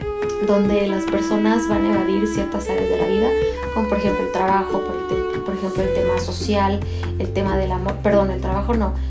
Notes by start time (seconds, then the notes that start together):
0.00 G#4
0.86 E4
2.64 A4
3.56 B4
4.47 F#4
5.81 B4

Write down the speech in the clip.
donde las personas van a evadir ciertas áreas de la vida, como por ejemplo el trabajo, por, por, ejemplo el tema social, el tema del amor, perdón, el trabajo no,